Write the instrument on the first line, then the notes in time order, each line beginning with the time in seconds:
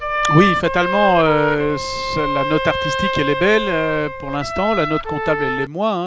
oboe
0.00 D5
0.63 C5
1.24 A#4
1.58 C5
4.40 E5
5.04 A4